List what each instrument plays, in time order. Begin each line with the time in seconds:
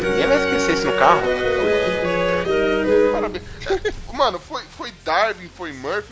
0.00 tuba F#3, cello C#4, clarinet A#4, violin F#5
0.82 cello F#4, violin C#5
1.22 tuba B3, clarinet B4, violin D#5
1.43 tuba A#3
1.59 tuba G#3
1.67 cello G#4
1.84 tuba F#3
2.02 tuba F3, violin C#5
2.44 tuba G3, cello D#4, clarinet A#4, violin D#5
2.84 tuba G#3, clarinet G#4, violin B4